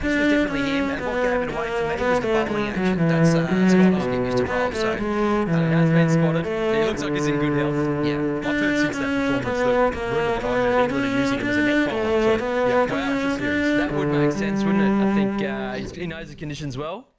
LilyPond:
\new Staff \with { instrumentName = "cello" } { \time 4/4 \tempo 4 = 121 d'4 cis'4 b4 ais4 | b8 a8 gis8 fis8 e4 fis4 | b,4 b8 a8 gis4 e4~ | e4 a4 d2~ |
d4 d'4 cis'4 b4 | ais4 b4 cis'4 d'4 | a4 b4 cis'4 d'4 | d4 g2. | }